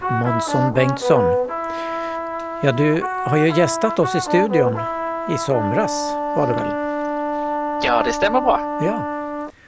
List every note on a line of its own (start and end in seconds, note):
0.01 0.25 F#4
0.25 0.47 E4
0.47 0.72 D4
0.76 1.00 C#4
1.00 1.48 B3
1.48 2.98 E4
3.00 3.49 F#4
3.49 3.99 E4
4.02 4.26 F#4
4.26 4.48 D4
4.48 4.73 B3
4.75 5.50 E4
5.51 9.50 D4